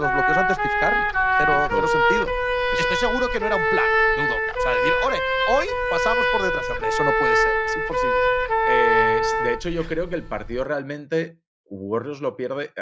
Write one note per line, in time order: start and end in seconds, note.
0.00 0.57 F#4
0.57 1.13 G#4
1.13 1.69 F#4
1.69 2.25 A#4
2.26 3.40 B4
3.40 4.53 A4
4.55 5.07 B4
5.07 5.64 C5
5.66 6.80 B4
6.81 7.92 A4
7.92 8.48 B4
8.49 9.62 A4